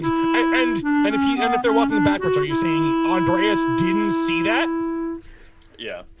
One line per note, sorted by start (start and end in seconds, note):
0.00 0.81 E4
0.81 1.08 D4
1.08 1.35 C#4
1.35 1.62 B3
1.64 1.88 C#4
1.88 2.15 D4
2.18 2.45 F#4
2.47 5.20 E4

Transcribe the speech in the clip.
Ex- a- And and if he and if they're walking backwards, are you saying Andreas didn't see that? Yeah,